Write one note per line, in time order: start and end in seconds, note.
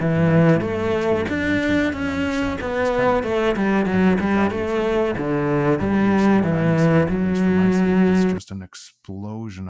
0.00 0.60 E3
0.60 1.25 A3
1.28 1.93 D4
1.93 2.57 C#4
2.60 3.23 B3
3.23 3.55 A3
3.56 3.85 G3
3.85 4.17 F#3
4.20 4.50 G3
4.50 5.15 A3
5.17 5.79 D3
5.79 6.43 G3
6.43 7.07 E3
7.09 8.38 F#3